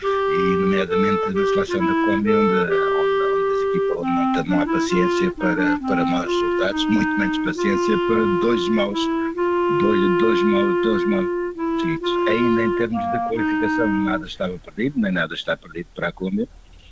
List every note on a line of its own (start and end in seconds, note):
0.02 0.87 G4
0.87 1.32 A4
1.32 1.65 G4
1.68 1.78 F4
1.78 2.22 E4
2.23 2.67 A4
2.67 3.99 G4
3.99 4.43 C4
4.46 4.65 D4
4.65 4.88 E4
4.88 5.32 F4
5.37 5.55 D#4
5.55 5.78 D4
5.79 6.23 C4
6.23 6.67 F4
6.67 7.54 D#4
7.54 8.88 F4
8.90 9.34 E4
9.34 11.54 F4
11.54 11.99 E4
12.00 12.89 F4
12.90 13.33 A#3
13.33 14.22 D#4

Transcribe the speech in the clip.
E nomeadamente na seleção da Colômbia, onde, onde, onde as equipas onde não, não há paciência para, para maus resultados, muito menos paciência para dois maus, dois, dois maus, dois maus seguidos. Ainda em termos de qualificação, nada estava perdido, nem nada está perdido para a Colômbia